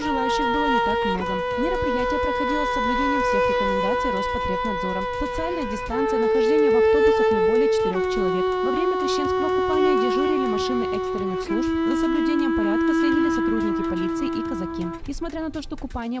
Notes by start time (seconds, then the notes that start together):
0.00 A#4
1.20 B4
5.89 A4
7.93 F#4
11.47 E4